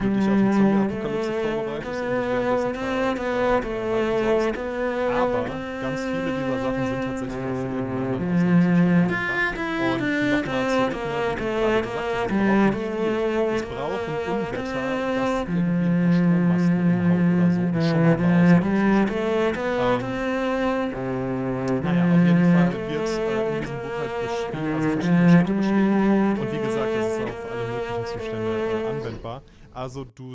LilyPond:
\new Staff \with { instrumentName = "cello" } { \time 4/4 \tempo 4 = 66 g4 a4 b4 c'8 b8 | a4 b4 c'2 | c4 f4 f'8 e'8 d'8 c'8 | ais8 a8 ais8 g8 a4 ais4 |
c'4 f2~ f8 e8 | f8 g8 a8 b8 c'4 c4 | f4 a4 ais4 dis8 f8 | g4 a4 ais4 a4 | }